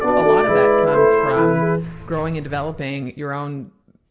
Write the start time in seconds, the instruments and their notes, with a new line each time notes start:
0.00 tuba B3, trombone D4, horn F#4, trumpet D5
0.23 tuba A3
0.46 tuba G#3, trombone E4, horn B4
0.92 tuba A3, trumpet C5
1.16 horn A4
1.35 tuba E3, trumpet B4
1.59 horn G#4